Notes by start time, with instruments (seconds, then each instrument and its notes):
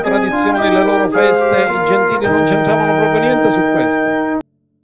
0.00 tuba C4, trombone G#4, horn D#5, trumpet G#5
0.30 tuba D4, trombone F4, horn F5
0.53 tuba D#4, trombone G4, horn D#5, trumpet G5
0.84 horn A#4
1.11 tuba G#3, trombone G#4, horn C5, trumpet F5
1.39 trombone G4
1.67 tuba A#3, trombone F4, horn A#4
2.22 tuba D#3, trombone D#4, trumpet G5
3.31 tuba D#4